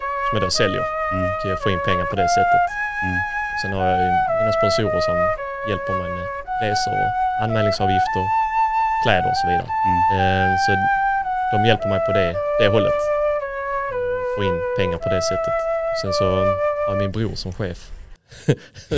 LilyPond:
\new Staff \with { instrumentName = "flute" } { \time 4/4 \tempo 4 = 112 cis''4 dis''2 cis''4 | f''4 gis''2 fis''4 | e''4 dis''4 cis''2 | fis''2 e''8 fis''8 a''4~ |
a''4 fis''8 g''8 a''4 g''4~ | g''4 fis''4 e''4 d''4~ | d''4 cis''4 b'2 | e''2 d''2 | }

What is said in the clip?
som jag då säljer Mm, och får in pengar på det sättet. mm, Och sen har jag ju mina sponsorer som hjälper mig med resor, och anmälningsavgifter, kläder och så vidare. mm. Eh, Så de hjälper mig på det, det hållet. Eh, Och får in pengar på det sättet. Och sen så har jag min bror som chef.